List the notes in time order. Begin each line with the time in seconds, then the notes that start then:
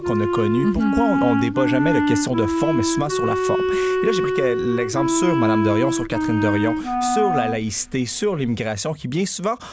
0.00 F4
0.76 C#4
1.52 D4
2.30 E4
3.06 F#4
4.92 E4
6.10 D#4
6.81 B3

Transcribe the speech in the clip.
qu'on a connus, Mhm. pourquoi on, on débat jamais de questions de fond, mais souvent sur la forme? Et là, j'ai pris l'exemple sur Madame Dorion, sur Catherine Dorion, sur la laïcité, sur l'immigration, qui bien souvent,